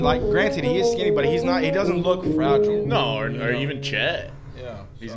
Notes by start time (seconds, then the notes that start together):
0.00 B3
0.21 G#3
0.39 C#4
0.63 B3
0.79 A#3
0.99 G#3
1.22 A#3
1.42 C4
1.61 C#4
1.83 F3
2.03 F#3
2.25 D#3
2.43 G#3
2.84 C#3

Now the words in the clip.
Like, granted, he is skinny, but he's not. He doesn't look fragile. no, or, or even Chet. Yeah, He's so.